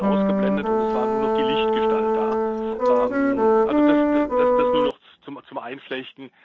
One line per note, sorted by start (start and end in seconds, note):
0.00 0.61 G3
0.62 2.76 A3
2.78 3.08 B3
3.08 3.35 C#4
3.35 3.66 A3
3.70 4.29 D4
4.29 4.90 B3